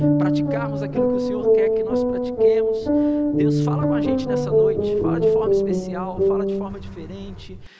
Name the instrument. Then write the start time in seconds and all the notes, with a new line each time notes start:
tuba
0.00 D4
0.45 C#4
0.95 B3
1.42 A3
1.89 B3
2.37 A3
2.85 D4
3.32 D3
3.81 D4
4.05 C4
4.26 B3
4.50 A3
4.76 G#3
5.00 E3
5.19 A3
5.45 G3
5.69 F#3
6.17 G3